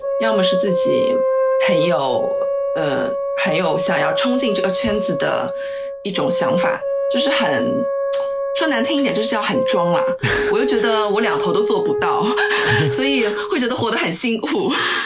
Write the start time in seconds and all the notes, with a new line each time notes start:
0.00 C#5
0.66 C5
2.03 C#5
6.12 C5
6.79 C#5
9.51 C5
10.21 G#4